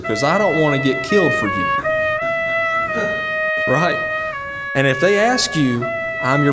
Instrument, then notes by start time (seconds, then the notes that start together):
trumpet
0.03 E5
1.08 D#5
1.44 C#5
1.82 D#5
2.18 E5
2.88 D#5
4.32 C#5
5.80 E5